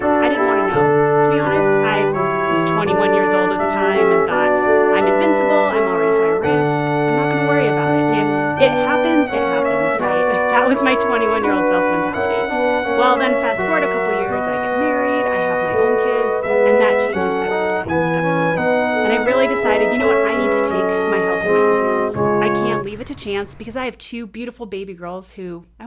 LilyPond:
<<
  \new Staff \with { instrumentName = "trumpet" } { \time 4/4 \tempo 4 = 84 a'2 b'4 cis''4 | d''4 e''4 d''4 e''4~ | e''4 fis''2. | g''4 fis''8 e''8 d''4 cis''4 |
b'4 fis''4. e''4. | dis''2. e''4 | fis''4 gis''4 fis''4 e''4~ | e''4 dis''2 cis''4 | }
  \new Staff \with { instrumentName = "horn" } { \time 4/4 fis'8 g'8 a'4 g'2 | a'4 g'4 fis'4 b'4 | a'1 | b'4 cis''4 b'4 ais'4 |
b'4 ais'8 b'8 cis''4 ais'4 | b'1 | a'4 b'4. a'8 gis'4 | cis''8 b'8 a'4 gis'8 fis'8 f'4 | }
  \new Staff \with { instrumentName = "trombone" } { \time 4/4 d'8 e'8 d'2 e'4 | d'4. cis'8 d'2 | cis'4 d'2.~ | d'4 cis'4 fis'4 e'4 |
fis'4 e'8 d'8 cis'4 fis'4~ | fis'2. b4 | cis'8 dis'8 b8 cis'8 dis'4 e'8 dis'8 | cis'2 c'4 gis4 | }
  \new Staff \with { instrumentName = "tuba" } { \time 4/4 d'4 d4 g4 fis8 e8 | fis4 g8 a8 b8 a8 g4 | a4 d2 d'4 | b4 ais4 b4 cis'4 |
d'4 cis'8 b8 ais4 fis4 | b2 a4 gis4 | fis4 e4 b4 cis'8 b8 | a8 gis8 fis4 gis4 cis4 | }
>>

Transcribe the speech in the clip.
I didn't want to know, to be honest. I was 21 years old at the time and thought, I'm invincible. I'm already high risk. I'm not going to worry about it. Mm-hmm. If it happens, it happens, yeah. right? That was my 21 year old self mentality. Well, then fast forward a couple years, I get married, I have my own kids, and that changes everything. Absolutely. And I really decided, you know what? I need to take my health in my own hands. I can't leave it to chance because I have two beautiful baby girls who I